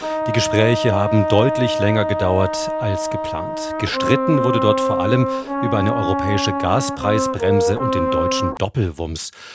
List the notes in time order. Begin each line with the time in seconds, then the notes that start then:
0.01 D#4
3.92 C4
5.45 C#4
6.98 C4
7.36 A#3
7.77 C4